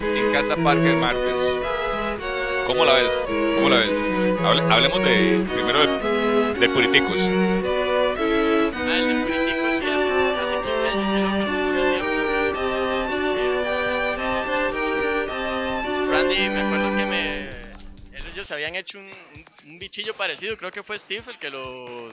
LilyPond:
<<
  \new Staff \with { instrumentName = "violin" } { \time 4/4 \tempo 4 = 110 b'4~ b'16 cis''8. dis''4 e''4 | fis''4 dis''4 cis''4 b'4 | cis''2 dis''4 e''4 | fis''2 d''4 e''4 |
fis''4 g''4 a''4 ais''4~ | ais''4 a''4 g''4 a''4~ | a''4 g''4 a''4 g''4 | a''2 g''2 | }
  \new Staff \with { instrumentName = "violin" } { \time 4/4 gis'4 ais'16 gis'16 ais'8 b'2 | cis''4 b'4 ais'4 b'4~ | b'4 ais'8 gis'8 fis'4 gis'4 | fis'4 ais'4 b'4 a'4 |
b'2 d''4. c''8 | d''4. c''8 ais'4 dis''4 | d''2 dis''8 c''8 ais'4 | dis''4 d''8 c''8 b'2 | }
  \new Staff \with { instrumentName = "viola" } { \time 4/4 dis'4 e'4 fis'4 gis'4 | fis'2 e'4 dis'4 | gis'4 fis'8 e'8 dis'8 cis'8 b4 | cis'4 fis'2 e'4 |
b4 e'4 fis'4 g'4~ | g'4 fis'4 g'2 | fis'4 g'2.~ | g'4 fis'4 d'2 | }
  \new Staff \with { instrumentName = "cello" } { \time 4/4 gis4 e4 b4 ais8 gis8 | ais4 b8 ais8 gis8 g8 gis8 fis8 | e4 fis4 b8 ais8 gis4 | ais4 fis4 b4 cis'4 |
dis'4 e'4 d'8 c'8 b8 a8 | g4 d'4 dis'8 d'8 c'4 | d'8 b4. c'8 d'8 dis'8 d'8 | c'4 d'4 g2 | }
>>